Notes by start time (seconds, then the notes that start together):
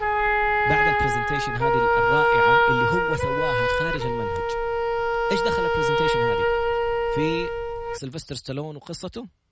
0.00 G#4
1.60 A#4
3.18 B4
3.99 A#4